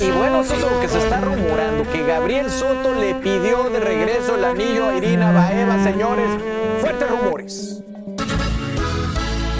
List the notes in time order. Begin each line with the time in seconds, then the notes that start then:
0.01 C4
0.46 B3
0.89 A3
1.15 G3
1.39 A3
1.84 B3
2.31 C4
3.24 B3
3.66 A3
4.10 B3
4.56 C4
5.04 F3
5.49 G3
5.93 G#3
6.39 A3
6.88 B3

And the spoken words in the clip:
Y bueno, esto es lo que se está rumorando, que Gabriel Soto le pidió de regreso el anillo a Irina Baeva, señores. Fuertes rumores.